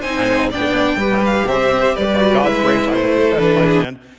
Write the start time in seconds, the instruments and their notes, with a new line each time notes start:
0.00 cello C4, viola D#4, violin C5 G#5
0.50 cello B3, viola D4, violin D5 G5
0.95 cello G3, viola G4, violin B4
1.25 violin F5
1.48 cello C4, violin C5 E5
1.95 cello G3, violin B4 D5
2.17 viola F#4
2.42 cello G#3, viola E4, violin E5
2.88 cello A3, violin C5
3.17 violin A4
3.37 cello E3, viola D4, violin B4
3.62 violin G#4